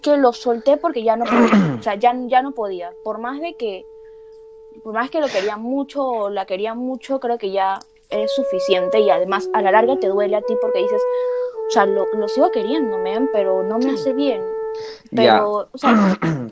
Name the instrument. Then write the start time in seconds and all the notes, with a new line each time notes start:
horn
0.00 A4
8.10 C#5
9.27 F#4
10.40 B4
11.54 A4